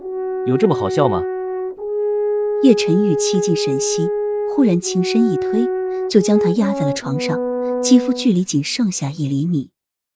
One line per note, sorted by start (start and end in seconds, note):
0.00 1.75 F#4
1.77 4.82 G#4
4.82 6.13 F#4
6.14 6.55 G#4
6.55 6.99 C#4
7.02 8.33 B3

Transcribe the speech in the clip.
有这么好笑吗？叶晨玉欺近沈西，忽然轻身一推，就将他压在了床上，肌肤距离仅剩下一厘米。